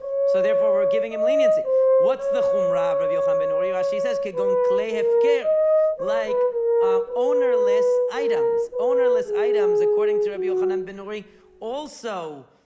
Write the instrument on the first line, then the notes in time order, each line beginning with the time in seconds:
horn
0.00 C#5
1.10 D#5
1.64 C5
2.16 C#5
4.33 B4
4.88 A#4
5.41 D#5
5.98 C#5
6.26 B4
6.52 A#4
7.07 B4
8.14 A#4
8.71 B4
9.25 G#4
10.34 F#4